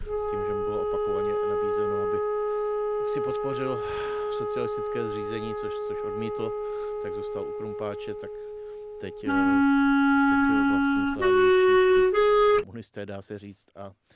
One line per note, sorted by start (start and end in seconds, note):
0.03 9.26 G#4
9.26 11.16 C#4
11.19 12.12 F#4
12.12 12.60 G#4